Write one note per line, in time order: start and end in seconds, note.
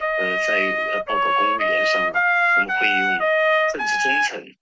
0.00 1.06 D#5
1.06 1.58 C#5
1.58 2.12 D#5
2.14 2.67 F5
2.68 3.19 F#5
3.19 3.73 D#5
3.78 4.28 G#5